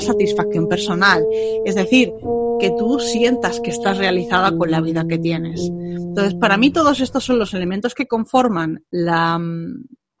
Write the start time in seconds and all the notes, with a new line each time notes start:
0.00 G#3
1.11 A3
2.24 A#3
4.42 E3
5.57 F3